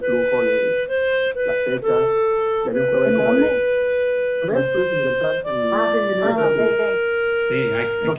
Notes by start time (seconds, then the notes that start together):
0.00 B4
0.88 C5
1.34 B4
1.81 A4
2.71 B4
4.52 C5
5.43 D5
6.34 A#4